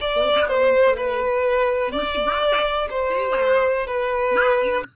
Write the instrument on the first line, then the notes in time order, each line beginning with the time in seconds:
violin
0.00 D5
0.48 C5
0.96 B4
1.91 D5
2.90 C5
3.87 B4